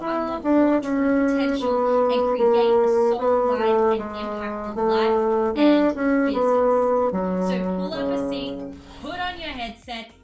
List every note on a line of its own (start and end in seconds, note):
0.00 0.39 E4
0.43 0.81 D4
0.81 1.59 C#4
1.59 2.37 B3
2.37 3.16 A#3
3.18 3.57 B3
3.57 3.96 A3
3.98 4.75 G#3
4.75 5.54 A3
5.54 5.94 D4
5.94 6.32 C#4
6.32 7.11 B3
7.12 7.91 F#3
7.91 8.70 C#3